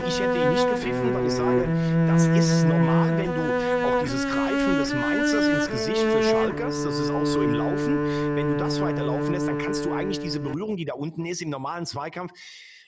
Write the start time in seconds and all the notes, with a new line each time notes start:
0.00 B3
0.83 B2
1.64 E3
3.25 B3
4.07 C#4
4.87 D4
5.69 A3
6.50 D3